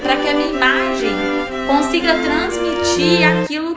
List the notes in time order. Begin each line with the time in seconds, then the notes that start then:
0.00 B3 D4 G4 D5
0.50 C4 E5
1.01 B3 D4 F5
1.45 C4 E5
1.98 A3 F4 F5
2.47 A#3 D5
2.72 F4 A#4
2.95 F3 A4 C5
3.22 D#4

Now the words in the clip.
que a minha imagem consiga transmitir aquilo